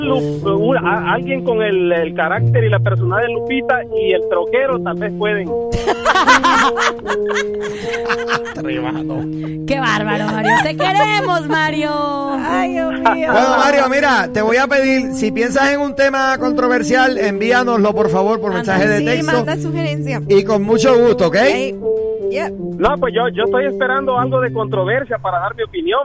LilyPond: \new Staff \with { instrumentName = "tuba" } { \time 4/4 \tempo 4 = 77 d8 e8 f2 ais,4 | ais4 a4 f4 ais4 | c'8 ais8 gis4 ais4 dis4~ | dis2. dis'4 |
c'4 b2 c'4 | cis'4 d'4 g4 a4 | d2 g8 a8 b8 g8 | a8 g8 f4 g4 c4 | }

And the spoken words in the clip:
Lu- un- a- alguien con el, el carácter y la personalidad de Lupita y el troquero tal vez pueden. Qué bárbaro, Mario. Te queremos, Mario. Ay, Dios mío. Bueno, Mario, mira, te voy a pedir, si piensas en un tema controversial, envíanoslo por favor por Anda, mensaje de sí, texto. manda sugerencia. Y con mucho gusto, ¿ok? Yep. No, pues yo, yo estoy esperando algo de controversia para dar mi opinión,